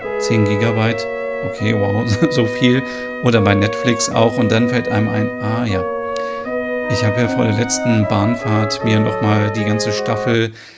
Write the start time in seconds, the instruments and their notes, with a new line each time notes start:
0.00 tuba G#3, trombone G#4, horn B4, trumpet E5
0.79 tuba A#3, trombone F#4, horn C#5
1.57 tuba B3, horn B4, trumpet D#5
3.33 tuba A#3, trumpet C#5, horn C#5
4.10 tuba B3, horn B4, trumpet D#5
5.67 tuba A#3, horn C#5, trumpet C#5
6.44 tuba B3, horn B4, trumpet D#5
6.82 trombone D#4
7.22 tuba C4, horn D#5, trumpet F#5
8.00 tuba C#4, trombone E4, trumpet E5
8.38 trombone G#4, horn C#5
8.79 tuba F#3, trombone A4, trumpet D#5
9.53 tuba G#3, trombone G#4
9.60 horn C5
9.96 trombone F#4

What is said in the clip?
10 Gigabyte, okay, wow, so viel. Oder bei Netflix auch und dann fällt einem ein, ah ja, ich habe ja vor der letzten Bahnfahrt mir nochmal die ganze Staffel